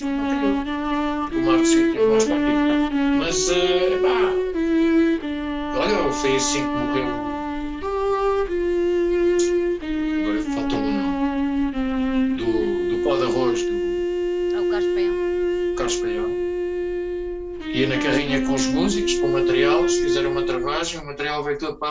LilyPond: \new Staff \with { instrumentName = "viola" } { \time 4/4 \tempo 4 = 92 cis'4 d'4 e'4 a8 d'8~ | d'8 cis'8 fis'2 e'4 | d'1 | g'4 f'2 dis'4 |
cis'2 c'4 f'4~ | f'1~ | f'2. dis'8 d'8 | c'4 f'2. | }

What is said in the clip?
porque não calhou. Porque o hum. Marte Sim teve nós para aqui. Mas, uh, pá, olha, foi assim que morreu agora falta-me o nome, do, do pó de arroz do. É o Carlos Paião. Carlos Paião. Ia na carrinha com os músicos, com o material, fizeram uma travagem, o material veio todo para